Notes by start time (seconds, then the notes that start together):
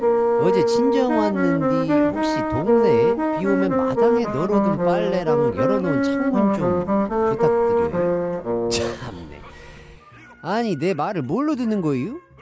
0.00 A#3
1.08 D#4
1.33 C#4
1.59 C4
1.87 D4
2.14 D#4
2.65 A#3
3.16 D#4
3.42 C#4
3.68 C4
3.95 A#3
4.22 G#3
4.50 G3
4.76 F3
5.25 A#3
5.56 C4
5.81 C#4
6.32 G3
6.59 F3
6.86 G3
7.08 A3
7.37 A#3
7.91 F3
8.42 A#2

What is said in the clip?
어제 친정 왔는디 혹시 동네에 비 오면 마당에 널어둔 빨래랑 열어놓은 창문 좀 부탁드려요. 참네. 아니, 내 말을 뭘로 듣는 거예요?